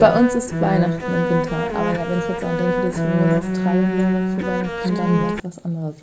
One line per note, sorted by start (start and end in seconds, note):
0.00 0.47 B3
0.51 1.00 E3
1.00 1.47 B3
1.47 1.71 A#3
1.71 1.95 G#3
1.95 2.42 A#3
2.42 2.90 B3
2.95 3.42 E3
3.42 4.39 F#3
4.41 4.65 B3
4.65 4.88 A#3
4.88 5.37 G#3